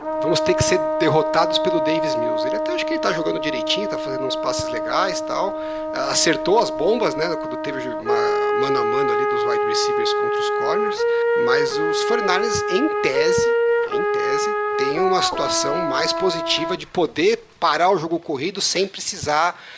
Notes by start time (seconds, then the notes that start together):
0.00 D#4
8.05 G#4
10.97 A#4
11.70 G#4
13.13 A#4
13.90 G#4
14.95 F#4
15.33 E4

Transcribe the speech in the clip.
vamos ter que ser derrotados pelo Davis Mills. Ele até acho que ele tá jogando direitinho, tá fazendo uns passes legais tal. Acertou as bombas, né? Quando teve uma mano a mano ali dos wide receivers contra os corners. Mas os 49ers, em tese, em tese, tem uma situação mais positiva de poder parar o jogo corrido sem precisar